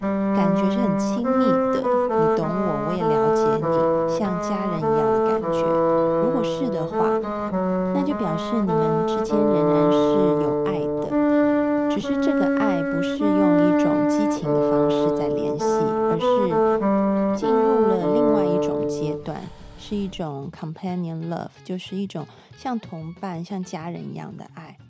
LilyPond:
\new Staff \with { instrumentName = "bassoon" } { \time 4/4 \tempo 4 = 100 g2 c'4 b8 a8 | gis4 a4 e4 gis4 | a4 e2~ e8 a8 | gis8 fis4 gis4 a4 d8~ |
d2~ d8 d'4. | cis'2 d'2 | d2 a4 b8 a8 | g4 a4 d2 | }